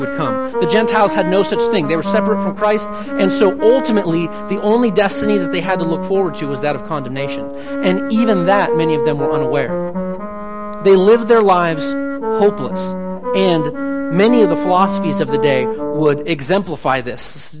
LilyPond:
\new Staff \with { instrumentName = "bassoon" } { \time 4/4 \tempo 4 = 118 cis'8 c'8 ais4 dis'4 ais8 gis8 | g4 gis4 cis'4 dis'4 | gis2 cis'4 fis4 | gis2 cis4 cis'4 |
c'4 ais4 dis4 f8 fis8 | gis2. cis'4 | a8 gis8 fis4 b4 cis'4 | d'4 g4 a4 d4 | }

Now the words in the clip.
would come. The Gentiles had no such thing. They were separate from Christ, and so ultimately, the only destiny that they had to look forward to was that of condemnation. And even that, many of them were unaware. They lived their lives hopeless and Many of the philosophies of the day would exemplify this.